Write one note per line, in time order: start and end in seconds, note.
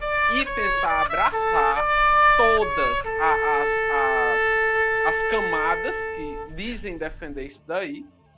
0.00 0.43 D5
0.45 0.88 C#5
0.88 1.09 D5
1.09 1.30 E5
1.32 1.75 A4
1.75 2.60 D5
2.60 3.04 C#5
3.04 6.49 A4